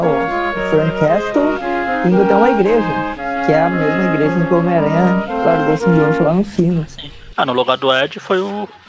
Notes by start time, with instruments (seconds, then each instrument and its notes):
0.00 bassoon A#3, clarinet C#4, oboe C#5, flute F5
0.27 bassoon G#3, clarinet F4
0.52 bassoon F#3, clarinet A#4, flute D#5
0.78 oboe C5
0.94 oboe A#4
1.07 bassoon G#3, clarinet G#4, oboe C5
1.33 clarinet F#4, oboe A#4
1.56 bassoon C#4, clarinet F4, oboe G#4, flute F5
1.85 bassoon C4, clarinet D#4
2.09 bassoon A#3, clarinet C#4, oboe A#4, flute G5
2.62 bassoon G#3, clarinet D#4, oboe C5, flute G#5
3.15 bassoon C#4, clarinet C#4, oboe G#4, flute F5
3.71 bassoon C4, flute D#5
4.21 bassoon F3, flute C#5
4.74 bassoon G3, oboe A#4, flute D#5
5.26 bassoon A3, clarinet C4, oboe C5, flute F5
5.78 bassoon A#3, clarinet C#4, oboe F4, flute A#4